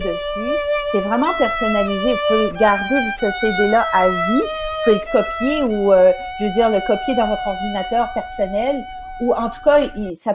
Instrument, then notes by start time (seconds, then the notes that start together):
violin
0.00 D5
1.25 E5
1.87 D5
2.54 G5
3.18 F#5
3.79 E5
4.42 D#5
5.06 E5
5.68 F#5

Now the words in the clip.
dessus. C'est vraiment personnalisé. Vous pouvez garder ce CD-là à vie pouvez le copier ou, euh, je veux dire, le copier dans votre ordinateur personnel ou en tout cas, ça